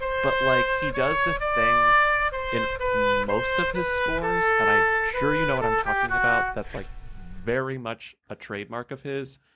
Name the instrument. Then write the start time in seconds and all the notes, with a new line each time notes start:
oboe
0.00 C5
0.93 C#5
1.40 D5
2.32 C5
2.79 B4
3.28 C5
3.74 B4
4.22 A4
5.13 B4
5.60 A4
5.85 G4
6.09 F#4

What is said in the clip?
but like he does this thing in most of his scores, and I'm sure you know what I'm talking about. That's like very much a trademark of his,